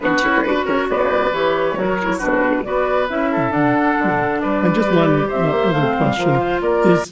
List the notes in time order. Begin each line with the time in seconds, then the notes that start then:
0.00 B3 D4 F#4 B4
0.22 C#4 E4
0.43 D4 F#4 B4
0.65 C#4 A#4 C#5
0.89 B3 B4 D5
1.32 E3 G4 C#5
1.75 F#3 F#4 A#4
2.01 E4
2.17 B2 D4 F#4 B4
2.63 B3 F#4 B4 D5
3.08 C#4 E4 E5
3.31 A4
3.50 D4 F#5
3.98 D3
4.40 G3 B4 D5
4.85 G4
5.27 C4 C5 E5
5.51 A#3
5.72 A3 F5
5.78 C4
5.98 G3
6.16 F3 F4 A#4
6.39 C5
6.60 A#3 A#4 D5